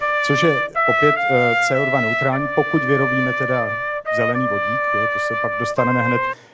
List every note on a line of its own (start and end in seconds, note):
0.00 0.72 D5
0.74 1.16 E5
1.16 1.74 F5
1.74 2.31 E5
2.32 4.05 D5
4.05 4.33 D#5
4.33 5.76 D5
5.76 6.34 C5